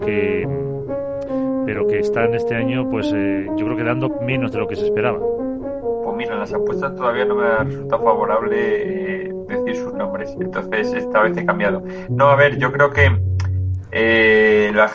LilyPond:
\new Staff \with { instrumentName = "tuba" } { \time 4/4 \tempo 4 = 139 gis4 cis4 cis'4 c'4 | gis4 ais4 c'4 d'4 | dis'4. cis'8 c'8 ais8 gis4 | ais8 c'8 cis'8 ais4. gis8 fis8~ |
fis8 gis4 cis4 ais4 gis8~ | gis8 fis4. b4 cis'4 | fis4 b4 f4 fis4 | b,4 cis4 fis,2 | }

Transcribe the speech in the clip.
que mm, pero que están este año, pues eh, yo creo que dando menos de lo que se esperaba. Pues mira, en las apuestas todavía no me ha resultado favorable eh, decir sus nombres. Entonces, esta vez he cambiado. No, a ver, yo creo que Eh, las